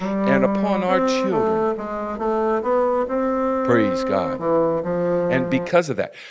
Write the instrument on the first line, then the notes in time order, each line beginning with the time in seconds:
bassoon
0.00 G3
0.87 C4
1.30 A3
1.77 G#3
2.18 A3
2.62 B3
3.08 C4
4.38 E3
4.83 F3